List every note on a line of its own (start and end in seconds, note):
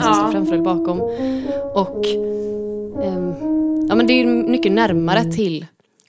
0.00 0.46 D#4
0.46 0.95 E4
0.97 1.17 A#3
1.17 1.42 C4
1.45 1.92 C#4
1.92 2.91 G#3
2.94 3.40 C#4
3.40 3.89 D#4
3.89 4.88 E4
4.88 5.37 E3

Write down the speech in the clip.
som Ja. står framför eller bakom. Och ehm, ja, men det är mycket närmare till,